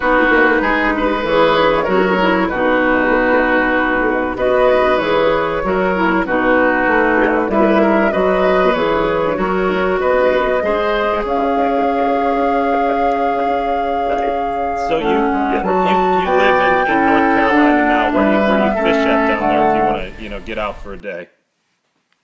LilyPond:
<<
  \new Staff \with { instrumentName = "flute" } { \time 4/4 \tempo 4 = 96 b'2 cis''2 | b'2. dis''4 | cis''2 b'2 | e''4 dis''4 cis''2 |
dis''2 f''2~ | f''1 | fis''4 a''4 g''2 | fis''4 e''2 fis''4 | }
  \new Staff \with { instrumentName = "oboe" } { \time 4/4 fis'4 gis'8 b'4. ais'4 | fis'2. b'4~ | b'4 ais'4 fis'2 | b'8 ais'8 b'2 ais'4 |
b'4 c''4 cis''2~ | cis''1~ | cis''2 d''4 a'4~ | a'4 b'4 a'2 | }
  \new Staff \with { instrumentName = "clarinet" } { \time 4/4 dis'2 gis'4 fis'8 e'8 | dis'2. fis'4 | gis'4 fis'8 e'8 dis'2 | e'4 fis'4 gis'4 fis'4~ |
fis'4 gis'2.~ | gis'1 | cis'4 fis'2 e'4 | d'4. cis'16 b16 cis'4 a4 | }
  \new Staff \with { instrumentName = "bassoon" } { \time 4/4 b8 ais8 gis4 e4 fis4 | b,2. b4 | e4 fis4 b,4 a4 | g4 fis4 e4 fis4 |
b4 gis4 cis'2~ | cis'1 | a8 gis8 fis4 b4 cis'4 | d'4 g4 a4 d4 | }
>>